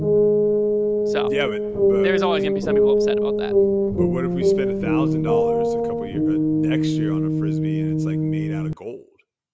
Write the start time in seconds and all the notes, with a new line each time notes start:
0.00 G#3
1.75 G3
2.65 G#3
3.49 G3
3.97 F3
4.40 G3
4.82 D#3
5.25 A#3
6.12 D#3